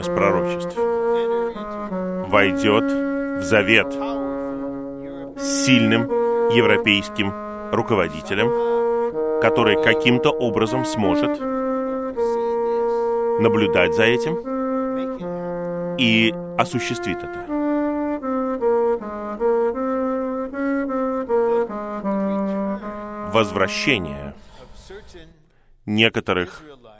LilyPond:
\new Staff \with { instrumentName = "bassoon" } { \time 4/4 \tempo 4 = 79 f4 ais4 gis8 fis8 cis'4~ | cis'4 cis2 cis'4 | ais4 gis2 ais4 | dis2 dis'8 d'8 c'4 |
ais2. c'4 | f2 f'4 d'4 | c'8 ais8 gis8 ais8 c'4 cis'8 c'8 | ais8 gis8 g4 gis2 | }